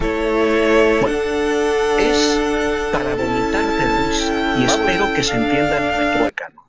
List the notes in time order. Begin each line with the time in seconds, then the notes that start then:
0.00 A3 E4 A4 C#5
1.05 D4 F#5
3.17 C#4 E4 A5
4.19 G5
5.27 D4 F5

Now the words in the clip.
Mm. Bueno, es para vomitar de risa. Y espero que se entienda en retruécano.